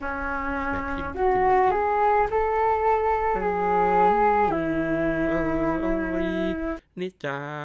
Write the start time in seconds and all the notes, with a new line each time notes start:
0.01 C#4
1.14 F#4
1.70 G#4
2.30 A4
3.40 G#4
4.51 E4